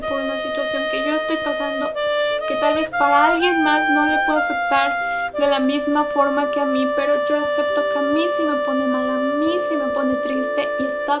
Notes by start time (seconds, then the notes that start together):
0.01 D#5
1.94 D5
2.39 D#5
2.91 F5
3.39 G5
4.34 F5
5.32 D5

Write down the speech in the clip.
por una situación que yo estoy pasando, que tal vez para alguien más no le puede afectar de la misma forma que a mí, pero yo acepto que a mí sí me pone mal, a mí sí me pone triste y está